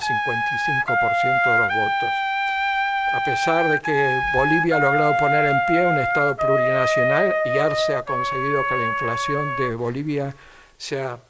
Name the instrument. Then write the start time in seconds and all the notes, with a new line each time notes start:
trumpet
0.00 G#5
0.86 F5
1.69 G5
3.82 G#5
4.70 F5
6.38 D#5
8.06 C#5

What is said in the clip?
55% de los votos. A pesar de que Bolivia ha logrado poner en pie un Estado plurinacional y Arce ha conseguido que la inflación de Bolivia sea